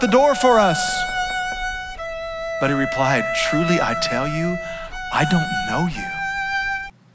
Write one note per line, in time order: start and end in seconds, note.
0.00 1.97 F#5
1.98 4.90 E5
4.90 5.89 F#5
5.95 6.90 G5